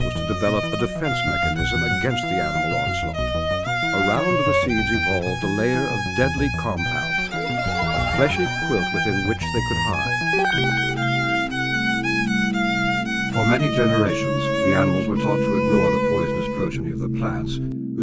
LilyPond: \new Staff \with { instrumentName = "violin" } { \time 4/4 \tempo 4 = 115 dis''2 f''4 fis''4 | f''2 dis''4 f''4 | cis''4 g''4 gis''2~ | gis''4 g''4 f''2 |
g''2 ais''4 gis''4 | fis''4 f''4 fis''4 gis''8 fis''8 | f''4 fis''8 f''8 dis''4 cis''4~ | cis''4 b'2. | }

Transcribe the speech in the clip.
was to develop a defense mechanism against the animal onslaught. Around the seeds evolved a layer of deadly compounds, a fleshy quilt within which they could hide. For many generations, the animals were taught to ignore the poisonous progeny of the plants, who